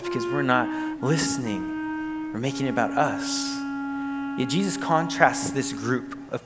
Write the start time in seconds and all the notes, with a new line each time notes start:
0.00 F4
0.47 D#4
0.96 C#4
1.41 D#4
2.44 C#4